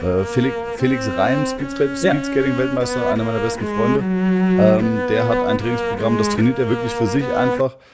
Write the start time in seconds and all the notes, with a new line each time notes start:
0.00 A#3
0.79 C4
1.61 C#4
2.81 B3
3.16 A#3
3.60 G#3
3.99 F#3
4.80 B3
5.59 A#3
5.98 G#3
6.40 A#3
7.20 B3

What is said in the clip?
Äh, Felix, Felix Rein, Speedskating-Weltmeister, einer meiner besten Freunde. Ähm, der hat ein Trainingsprogramm, das trainiert er wirklich für sich einfach.